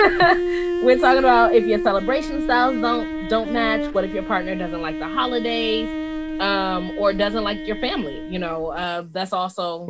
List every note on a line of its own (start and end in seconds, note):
0.00 1.95 F4
1.95 3.42 D#4
3.44 3.93 D4
3.93 8.84 D#4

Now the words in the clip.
We're talking about if your celebration styles don't don't match. What if your partner doesn't like the holidays, um, or doesn't like your family? You know, uh, that's also.